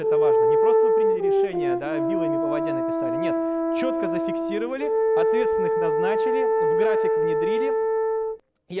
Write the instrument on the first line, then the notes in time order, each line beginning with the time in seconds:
horn
0.00 A4
1.19 G4
1.51 F4
1.81 E4
4.78 A4